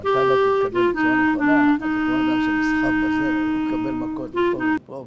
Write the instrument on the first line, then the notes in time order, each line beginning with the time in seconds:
clarinet
0.03 G4
0.71 F4
0.93 D#4
1.37 D4
1.78 D#4
4.33 F4
4.56 D#4